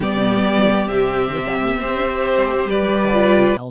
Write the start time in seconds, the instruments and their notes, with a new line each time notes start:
0.00 cello G3, viola B3, violin G4 D5
0.87 cello C3, viola C4, violin E5
1.77 cello C4, viola G4, violin C5
2.67 cello G3, violin B4 D5
3.12 viola F4